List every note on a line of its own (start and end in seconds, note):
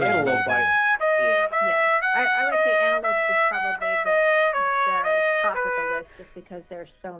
0.00 0.25 F5
0.25 0.49 F#5
0.49 0.99 G#5
0.99 1.50 D#5
1.51 2.01 E5
2.01 2.51 F#5
2.51 3.01 D#5
3.03 3.52 E5
3.52 3.77 F#5
3.80 4.05 E5
4.05 4.53 D#5
4.53 5.03 C#5
5.03 5.53 D#5
5.54 6.04 B4